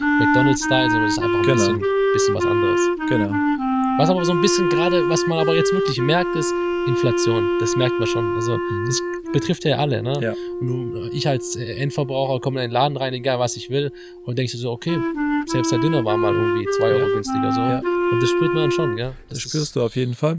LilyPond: \new Staff \with { instrumentName = "clarinet" } { \time 4/4 \tempo 4 = 101 d'4 dis'4 f'4 g'4 | f'4 dis'8 d'8 c'4 f'4~ | f'4 g'4 f'2~ | f'2.~ f'8 e'8 |
f'1~ | f'1~ | f'4 e'8 d'8 e'4 f'4 | g'4 c'4 f'2 | }